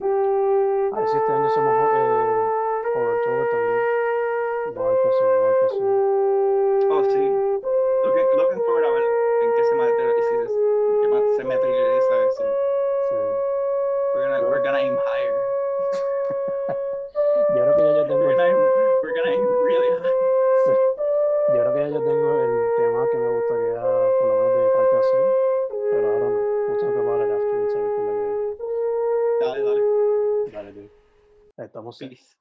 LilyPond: \new Staff \with { instrumentName = "horn" } { \time 4/4 \tempo 4 = 63 g'4 a'2 ais'4~ | ais'4 c''4 g'2 | c''4 ais'2 gis'4 | c''4 cis''2.~ |
cis''2 d''4 c''4 | b'4 c''4 d''4 ais'4~ | ais'4 c''2 gis'4~ | gis'2 ais'4 gis'4 | }